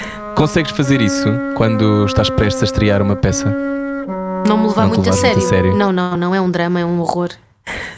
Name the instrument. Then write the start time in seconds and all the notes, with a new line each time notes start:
bassoon
0.00 G#3
0.81 C#4
1.61 C4
3.25 C#4
4.06 F#3
5.06 B3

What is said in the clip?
Consegues fazer isso quando estás prestes a estrear uma peça? Não me levar Não muito a, levares muito a sério. sério. Não, não, não é um drama, é um horror.